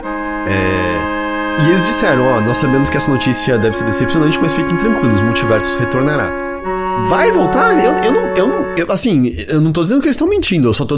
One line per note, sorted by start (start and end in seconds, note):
0.00 3.69 G#3
0.00 3.66 D#4
0.00 3.68 C5
0.00 6.63 G#5
3.68 6.62 C#4
3.68 6.61 F4
3.68 7.32 C#5
6.61 8.80 F#3
6.61 8.80 F#4
6.61 7.36 A#5
7.32 8.78 A4
7.32 8.08 F#5
8.08 8.80 C#5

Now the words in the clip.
É. E eles disseram, ó, nós sabemos que essa notícia deve ser decepcionante, mas fiquem tranquilos, multiversos retornará. Vai voltar? Eu, eu não. Eu não eu, assim, eu não tô dizendo que eles estão mentindo, eu só tô